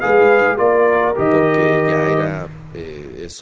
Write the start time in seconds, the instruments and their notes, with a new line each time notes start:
0.00 tuba G#3, trombone G#4, horn B4, trumpet F5
0.57 tuba A#3, trombone F4, horn A#4, trumpet D5
1.15 tuba D#3, trombone G4, trumpet D#5